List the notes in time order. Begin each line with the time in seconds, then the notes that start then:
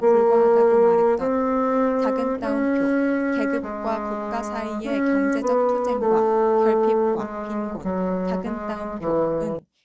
0.00 A#3
1.18 C4
2.42 C#4
3.62 G#3
4.83 C#4
5.41 B3
5.99 A3
7.17 G#3
7.83 F#3
8.43 G#3
9.00 E3